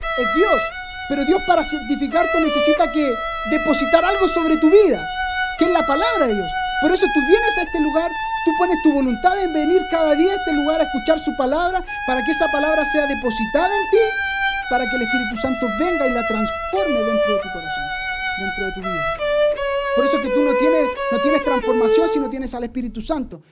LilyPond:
\new Staff \with { instrumentName = "violin" } { \time 4/4 \tempo 4 = 86 e''4 fis''2 e''8 d''8 | e''2. fis''4 | e''4 fis''4 gis''4 a''4~ | a''4 fis''2.~ |
fis''4 gis''2 a''4 | g''4 fis''4 e''2 | d''4 fis''2 e''8 d''8 | cis''4 b'4 cis''8. b'16 a'4 | }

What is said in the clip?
es Dios. Pero Dios para santificarte necesita que depositar algo sobre tu vida, que es la palabra de Dios. Por eso tú vienes a este lugar, tú pones tu voluntad en venir cada día a este lugar a escuchar su palabra, para que esa palabra sea depositada en ti, para que el Espíritu Santo venga y la transforme dentro de tu corazón, dentro de tu vida. Por eso que tú no tienes, no tienes transformación si no tienes al Espíritu Santo.